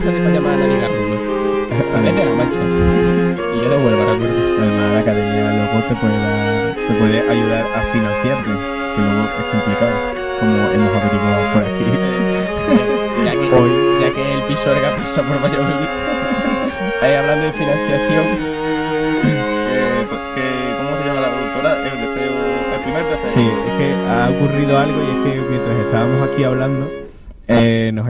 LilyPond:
<<
  \new Staff \with { instrumentName = "violin" } { \time 4/4 \tempo 4 = 71 c''2 ais'4 gis'4 | cis''4 dis''4 f''4 fis''4 | gis''2 f''2 | fis''8. f''4 dis''2 cis''16~ |
cis''8. dis''4 f''2 g''16~ | g''8. gis''4 fis''2 f''16~ | f''1 | dis''2 cis''2 | }
  \new Staff \with { instrumentName = "violin" } { \time 4/4 gis'4. g'8 f'2~ | f'8 ais'8 gis'2 ais'4 | gis'4 c''4 cis''2~ | cis''2.~ cis''16 c''8 gis'16~ |
gis'8. c''4 cis''2~ cis''16~ | cis''8. c''4 ais'4 c''4 cis''16~ | cis''2 gis'4 ais'4~ | ais'4 gis'8 fis'8 f'2 | }
  \new Staff \with { instrumentName = "viola" } { \time 4/4 f'4 dis'4 cis'4 c'4 | ais8 fis'8 f'8 dis'8 cis'2 | dis'4 gis'2. | fis'4 gis'8. ais'4 gis'8. fis'16 f'16~ |
f'8. gis'2. ais'16~ | ais'8. dis'2~ dis'8. gis'8~ | gis'2 cis'2~ | cis'4 c'4 gis2 | }
  \new Staff \with { instrumentName = "cello" } { \time 4/4 f8 g8 gis4 cis8 dis8 f4 | ais4 c'4 cis'4 ais4 | c'4 gis4 cis'4 b4 | ais4 gis8. fis4 gis4 cis16~ |
cis8. gis4 cis'4 c'4 ais16~ | ais8. gis4 dis4 gis4 cis'16~ | cis'2~ cis'8 c'8 ais8 gis8 | fis4 gis4 cis2 | }
>>